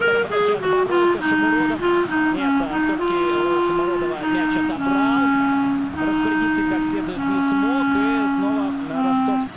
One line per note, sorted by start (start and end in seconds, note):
0.00 0.27 A#4
0.29 0.58 G#4
0.59 0.87 F#4
0.87 1.17 F4
1.18 1.77 D#4
1.78 2.07 F4
2.07 2.35 D#4
2.35 2.65 C#4
2.69 2.97 D#4
2.97 4.16 F4
4.19 4.75 D#4
4.75 5.92 C#4
5.92 7.11 D#4
7.15 8.91 C#4
8.91 9.48 C4